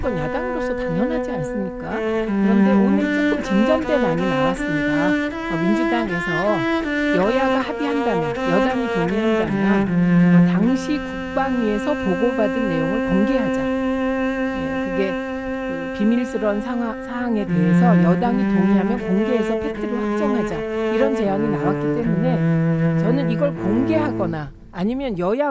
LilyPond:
\new Staff \with { instrumentName = "cello" } { \time 4/4 \tempo 4 = 79 b2~ b8 a8 g4 | d'8 c'8 b8 c'8 d'4 e'4 | f'8 e'8 d'8 c'8 ais4 c'8 ais8 | a8 g8 f4 c'2~ |
c'1~ | c'2. f4 | g4 a4 gis4 a4 | d4 e2 a,4 | }